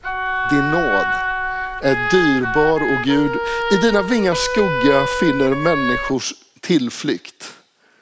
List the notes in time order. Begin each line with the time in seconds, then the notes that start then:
0.03 F#4
1.82 G#4
2.42 F#4
2.76 G#4
3.08 A#4
4.30 B4
5.50 C#5